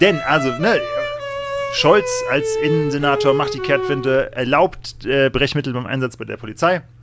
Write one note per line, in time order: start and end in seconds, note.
0.00 0.59 E5
0.59 1.19 D5
1.19 1.77 C#5
1.77 2.37 B4
2.37 2.96 A4
2.99 3.56 G#4
3.56 4.16 F#4